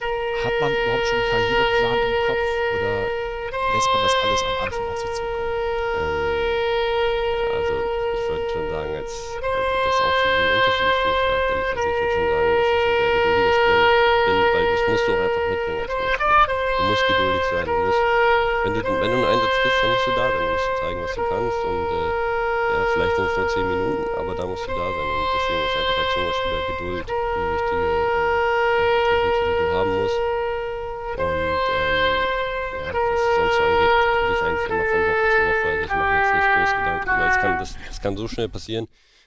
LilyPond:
\new Staff \with { instrumentName = "oboe" } { \time 4/4 \tempo 4 = 51 ais'2. c''4 | ais'1 | c''2 ais'2~ | ais'4. c''16 d''16 c''4 ais'4 |
c''2 ais'2~ | ais'4 c''2 ais'4~ | ais'2~ ais'8 c''4. | ais'4. a'4 g'4 fis'8 | }